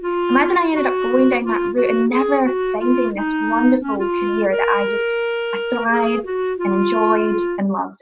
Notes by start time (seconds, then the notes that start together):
0.00 F4
0.72 F#4
1.43 F4
1.74 F#4
2.08 G#4
2.43 F#4
2.77 F4
3.14 D#4
3.80 C#4
3.97 F4
4.50 A#4
5.89 G#4
6.24 F#4
6.57 F4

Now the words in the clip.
Imagine I ended up going down that route and never finding this wonderful career that I just I thrived and enjoyed and loved.